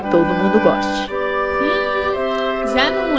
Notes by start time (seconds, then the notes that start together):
0.00 G3 D4 B4 G5
1.07 B3 G4 D5
2.11 C4 C5 E5
2.67 B4